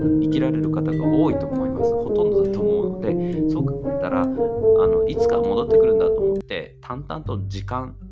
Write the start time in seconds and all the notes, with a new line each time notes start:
0.00 D#3
1.02 D#4
1.30 C#4
1.50 C4
1.79 A#3
2.08 G#3
2.31 G3
2.57 G#3
2.80 F#3
3.07 F3
3.33 D#3
3.57 C#3
3.84 C#4
4.10 C4
4.37 A#3
4.60 A3
5.15 A#3
5.68 A3
6.19 G3